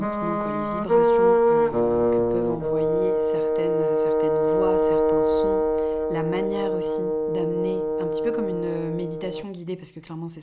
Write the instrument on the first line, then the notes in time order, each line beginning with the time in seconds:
bassoon
0.00 G#3
0.88 A#3
1.70 A#2
2.59 D#3